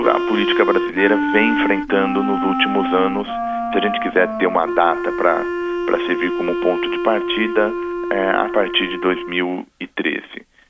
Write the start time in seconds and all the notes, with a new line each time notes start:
0.01 F4
0.94 D4
1.87 C4
3.24 A#3
4.12 A3
4.63 F4